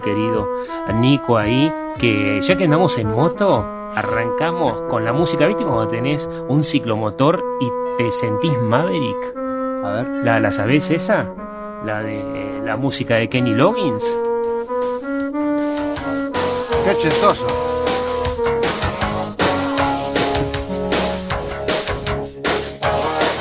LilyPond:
\new Staff \with { instrumentName = "bassoon" } { \time 4/4 \tempo 4 = 90 b4 e'4 dis'4 cis'4 | b8 a16 b16 gis4 b4 e4~ | e2. b4~ | b2 c'4 cis'4 |
fis4 gis4 cis2 | cis'8 b8 ais4 b8 cis'8 d'4 | cis'8 b8 ais4 b4. ais8 | gis4 cis'4 cis4 fis4 | }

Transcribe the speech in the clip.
querido Nico ahí que ya que andamos en moto, arrancamos con la música, ¿viste? Cuando tenés un ciclomotor y te sentís Maverick. A ver. ¿La, la sabés esa? La de la música de Kenny Loggins. Qué chistoso.